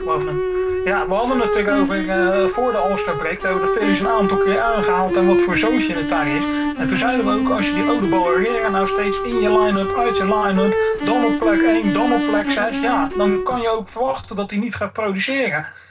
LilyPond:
\new Staff \with { instrumentName = "viola" } { \time 4/4 \tempo 4 = 142 fis'2. gis'4 | cis'8 dis'8 f'8 fis'8 gis'2 | g'4 d'8 g'4. gis'4 | f'4 dis'4 d'2 |
c'2 d'4 e'8 fis'8 | g'2 fis'4 g'4~ | g'4 a'4 d'4 e'4 | d'4. cis'16 b16 cis'4 fis'4 | }